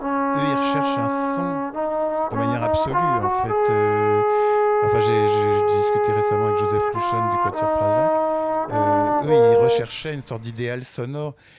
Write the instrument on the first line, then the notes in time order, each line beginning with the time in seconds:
trombone
0.00 C#4
1.73 D#4
2.33 C#4
2.60 D#4
2.93 F4
3.21 F#4
3.48 G#4
6.94 F4
7.53 D#4
8.69 D4
9.25 A#3